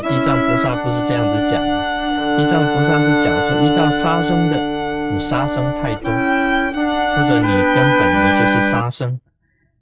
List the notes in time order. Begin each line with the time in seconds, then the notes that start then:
0.00 C#4 E4 A4 E5
0.70 D4 F#5
2.15 D3
5.28 D4
6.01 C#4 E4 G5
6.73 D4 F#5
7.41 B3 B4 G5
8.11 G3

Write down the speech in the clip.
地藏菩萨不是这样子讲啊，地藏菩萨是讲说，遇到杀生的，你杀生太多，或者你根本你就是杀生，